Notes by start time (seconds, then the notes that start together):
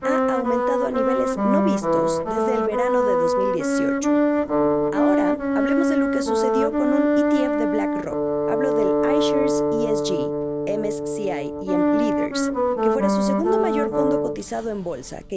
0.02 C4
0.43 B3
0.93 C4
1.36 G3
1.80 E3
2.24 A3
2.70 B3
3.57 C#4
4.02 D4
4.47 D3
4.93 D4
5.37 C#4
6.25 A3
6.70 D4
8.09 D3
11.65 D4
12.29 C#4
12.53 B3
12.75 A3
12.98 G3
13.43 A3
13.90 D3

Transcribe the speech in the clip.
ha aumentado a niveles no vistos desde el verano de 2018. Ahora, hablemos de lo que sucedió con un ETF de BlackRock. Hablo del iShares ESG, MSCI EM Leaders, que fuera su segundo mayor fondo cotizado en bolsa que